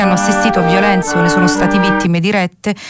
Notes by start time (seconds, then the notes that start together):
0.00 G3 A#3 D4 G4
0.52 D#3 G4
1.00 D3 F#4 A4
1.06 D4
1.52 G3 G4 A#4
1.81 D#4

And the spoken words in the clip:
hanno assistito a violenze o ne sono stati vittime dirette